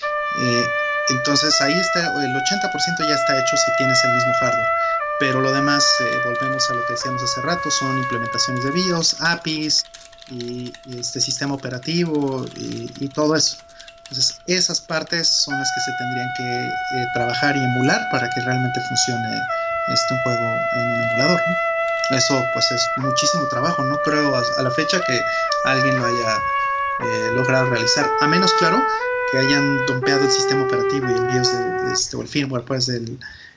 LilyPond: \new Staff \with { instrumentName = "trumpet" } { \time 4/4 \tempo 4 = 60 d''4. e''8 fis''4 e''4~ | e''4 d''2 cis''4~ | cis''4 e''2.~ | e''2.~ e''8 fis''8~ |
fis''2.~ fis''8 e''8~ | e''2. d''4~ | d''4 e''8 d''8 cis''4 b'4 | a'4 b'4 g'4 fis'4 | }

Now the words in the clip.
Eh, entonces ahí está, el 80% ya está hecho si tienes el mismo hardware. Pero lo demás, eh, volvemos a lo que decíamos hace rato, son implementaciones de BIOS, APIs y, este sistema operativo y, todo eso. Entonces, esas partes son las que se tendrían que trabajar y emular para que realmente funcione este un juego en un emulador. Eso pues es muchísimo trabajo. No creo a, la fecha que alguien lo haya eh, logrado realizar. A menos, claro, que hayan dompeado el sistema operativo y el BIOS de, este, o el firmware pues, del,